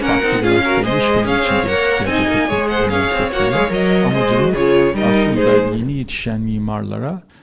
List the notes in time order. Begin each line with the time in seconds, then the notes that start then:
0.00 A#3 C#4 A#4 F#5
0.23 C4 D#4
0.41 C#4 F4 G#4 F5
0.63 F#4 A#4
0.83 G#3 G#4 C5 D#5
1.24 C#4 C#5 F5
1.45 C4
1.67 A#3 A#4 F#5
2.05 C4 D#4 D#5 G#5
2.28 A#3
2.48 G#3 G#4 C#5
2.68 C5 F#5
2.89 C#4 C#5 F5
3.13 C4
3.31 A#3 F#4 F#5
3.50 G#3 G#4 F5
3.70 F#3 A#4 D#5
4.12 G#3 G#4 C5
4.34 F#4
4.51 C#3 F4 G#4 C#5
4.93 G3 D#4 A#4 D#5
5.35 G#3 G#4 C5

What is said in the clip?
farklı üniversiteyle işbirliği içindeyiz Gebze Teknik Üniversitesi ile. Amacımız aslında yeni yetişen mimarlara